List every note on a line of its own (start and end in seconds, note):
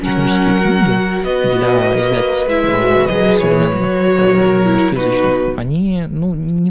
0.00 1.23 F#3
0.00 0.62 C#4
0.00 1.25 A#4
0.00 1.24 F#5
0.62 2.48 F#4
1.23 1.85 B3
1.23 4.34 B4
1.23 2.47 D#5
1.85 2.46 A#3
2.46 3.08 G#3
2.46 2.79 E4
2.46 3.06 E5
2.79 3.09 F#4
3.06 3.40 F#3
3.06 3.70 G#4
3.06 3.37 D#5
3.38 3.71 E3
3.38 4.93 C#5
3.72 4.96 F#3
3.72 4.65 F#4
4.34 4.95 A#4
4.65 4.95 E4
4.94 5.59 B2
4.94 5.57 D#4
4.94 5.58 F#4
4.94 5.56 B4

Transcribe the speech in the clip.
технические книги для издательств э, современных э, русскоязычных, они ну, не